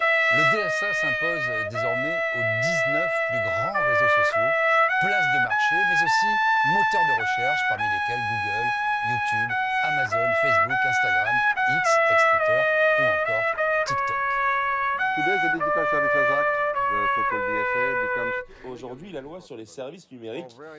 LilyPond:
\new Staff \with { instrumentName = "trumpet" } { \time 4/4 \tempo 4 = 104 e''4 dis''2 e''4~ | e''2~ e''8 d''4 e''8~ | e''8 fis''4 gis''4 a''4.~ | a''8 fis''4 gis''2~ gis''8~ |
gis''8 fis''4 e''4 fis''4 gis''8 | fis''8 e''4 dis''4. e''8 dis''8 | cis''2 fis''4 d''4~ | d''4 cis''4 b'2 | }